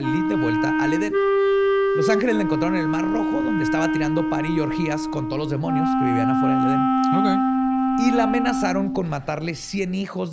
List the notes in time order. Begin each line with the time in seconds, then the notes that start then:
0.00 D#4
1.10 G4
2.24 D#4
5.62 C4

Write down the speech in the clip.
Lilith de vuelta al Edén. Los ángeles la encontraron en el Mar Rojo, donde estaba tirando pari y orgías con todos los demonios que vivían afuera del Edén. Y la amenazaron con matarle 100 hijos